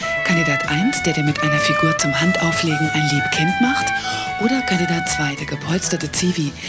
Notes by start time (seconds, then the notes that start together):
0.01 E5
0.67 F#5
1.36 D5
1.98 E5
2.69 F#5
3.35 G5
4.03 F#5